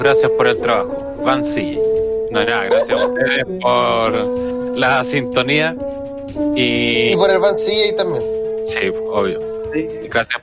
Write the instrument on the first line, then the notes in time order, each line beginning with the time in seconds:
tuba
0.00 A3
0.60 B3
0.88 C#4
1.17 D4
1.74 A3
2.31 A#3
2.90 B3
3.46 F#3
4.05 B3
5.76 C#4
6.35 D4
6.92 A3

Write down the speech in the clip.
Gracias por el trabajo. Van sí. No, nada, gracias a ustedes por la sintonía. Y, y por el Van y también. Sí, obvio. Gracias